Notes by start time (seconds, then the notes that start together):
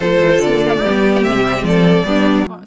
0.00 F3 F4 A4 C5
0.19 E3
0.38 D3 D5
0.83 G3 B3 G4
1.23 C3 C4 E5
1.62 F3 A4 D5
2.04 G3 B3 D4